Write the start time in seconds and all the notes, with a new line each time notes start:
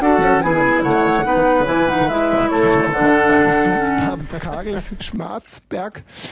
0.00 D4 F#4 A4 F#5
0.20 C#4
0.41 B3 E4 G#4 G#5
0.82 A3 C#5 F#5
1.23 B3 D#4 B4
1.64 E3 E4 G#5
1.87 D#4 F#5
2.08 G#3 E4 E5
2.48 A3 A4 C#5
2.91 D3 D4 F#5
3.74 C#4